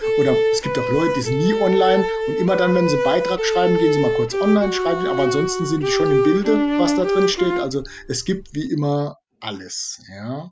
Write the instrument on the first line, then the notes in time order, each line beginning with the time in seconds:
violin
0.00 A4
0.62 B4
1.24 A4
2.46 B4
3.37 A4
4.31 G4
4.61 F#4
5.80 G4
6.44 D4
7.03 G4
7.37 F4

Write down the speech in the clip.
Oder es gibt auch Leute, die sind nie online und immer dann, wenn sie einen Beitrag schreiben, gehen sie mal kurz online, schreiben, aber ansonsten sind die schon im Bilde, was da drin steht. Also es gibt wie immer alles, ja.